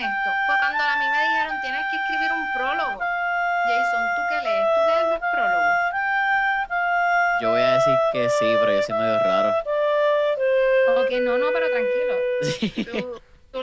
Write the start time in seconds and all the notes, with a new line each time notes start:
0.00 G5
0.72 A5
1.48 G5
2.98 F5
4.43 E5
5.20 F5
5.91 G5
6.69 F5
7.41 E5
8.13 D5
8.89 E5
9.65 D5
10.37 C5
11.11 B4